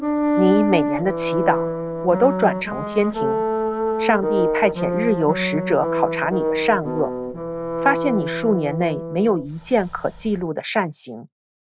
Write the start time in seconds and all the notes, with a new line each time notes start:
0.00 D4
1.03 E3
2.10 F#3
2.65 G#3
3.13 A3
4.21 D#3
4.74 F3
5.26 F#3
5.78 E3
6.29 D#3
6.81 B2
7.33 E3